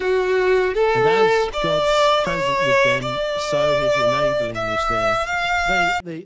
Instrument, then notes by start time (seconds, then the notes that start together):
violin
0.00 F#4
0.74 A4
1.53 D5
2.25 C#5
3.01 D5
4.54 E5
5.26 F5